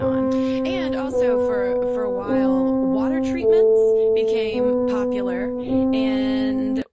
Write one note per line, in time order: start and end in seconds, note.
0.00 1.11 C4
1.11 2.24 B3
2.27 3.40 C4
3.40 4.53 A3
4.53 5.66 B3
5.68 6.81 C4